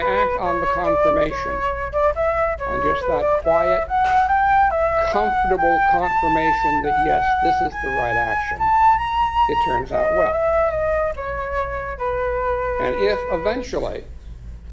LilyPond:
\new Staff \with { instrumentName = "flute" } { \time 4/4 \tempo 4 = 140 b'4 cis''4 d''4 cis''4~ | cis''8 d''8 e''4 cis''4 b'8 d''8 | e''4 fis''4 g''4 e''4 | fis''4 g''4 a''2 |
fis''2 gis''2 | a''4 ais''2 dis''4 | e''4 dis''4 cis''2 | b'1 | }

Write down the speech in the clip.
act on the confirmation, on just that quiet, comfortable confirmation that yes, this is the right action, it turns out well. And if eventually